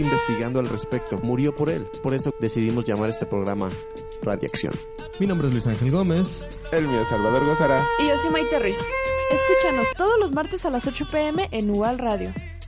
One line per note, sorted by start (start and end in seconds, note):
0.03 0.53 A#4
0.53 6.84 A4
6.84 8.90 A#4
8.90 9.93 C5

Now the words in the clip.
investigando al respecto. Murió por él. Por eso decidimos llamar este programa Radiación. Mi nombre es Luis Ángel Gómez. El mío es Salvador Gozara. Y yo soy Maite Ruiz. Escúchanos todos los martes a las 8 pm en UAL Radio.